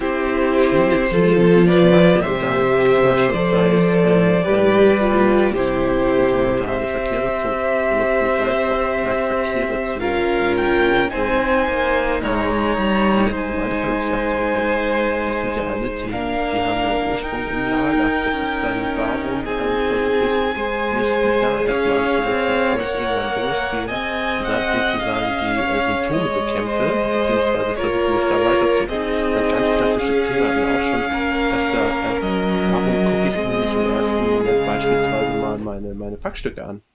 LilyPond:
<<
  \new Staff \with { instrumentName = "violin" } { \time 4/4 \tempo 4 = 54 c''4. d''8 e''4 d''4~ | d''4 c''4 e''2~ | e''4 f''8 g''8 gis''4 ais''4 | gis''2~ gis''8 f''4 g''8~ |
g''4. gis''2 f''8~ | f''8 fis''4 gis''8 fis''8 f''4 dis''8~ | dis''4 cis''4 dis''4 f''4~ | f''4 dis''2 f''4 | }
  \new Staff \with { instrumentName = "violin" } { \time 4/4 g'4 a'8 b'8 c''2 | b'4 g'4 c''2~ | c''4 ais'4 c''4 cis''4 | c''2~ c''8 ais'4.~ |
ais'4. gis'4 c''4 cis''8~ | cis''4. dis''4. cis''4 | c''4 ais'4 gis'2 | ais'2 gis'2 | }
  \new Staff \with { instrumentName = "viola" } { \time 4/4 e'4 f'4 g'4 a'4 | g'8 f'8 e'4 g'2~ | g'4 f'4 dis'2~ | dis'2~ dis'8 d'4 dis'8~ |
dis'2~ dis'8 gis'4.~ | gis'8 ais'4 gis'2~ gis'8~ | gis'4 f'4 dis'4 cis'4~ | cis'2 c'4 gis4 | }
  \new Staff \with { instrumentName = "cello" } { \time 4/4 c'4 f4 c4 f4 | g4 c4 c'2~ | c'4 cis'4 c'8 ais8 gis8 g8 | gis2~ gis8 ais4 dis'8~ |
dis'8 cis'4 c'4 gis4 cis'8 | c'8 ais4 c'4 cis'4 gis8~ | gis4 ais4 c'4 cis'4 | ais4 fis4 gis4 cis4 | }
>>